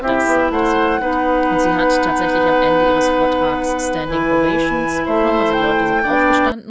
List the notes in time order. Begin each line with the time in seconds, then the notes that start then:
0.00 C4 E4 G4 E5
0.26 B3
0.50 A3 C5 F#5
1.00 B3 D#4 B4
4.07 E3 E4 G#5
5.05 A3 C5 E5
5.51 G5
6.02 B3 D4 D5